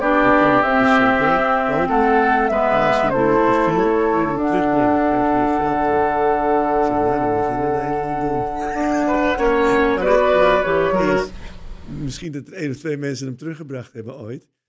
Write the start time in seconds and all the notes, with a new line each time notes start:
0.00 B3 D4 G4 D5
0.62 C4 E5
1.88 A3 A4 F#5
2.47 G#3 B3 B4 E5
3.09 A3 E4 A4 C5
3.76 C#5
4.35 D4 F#5
5.64 D3
8.73 D4
9.07 B4
9.38 A#3 C#4 C#5
9.98 B3 F#4 B4 D5
10.62 E3 G4 C#5
10.91 F#3 F#4 A#4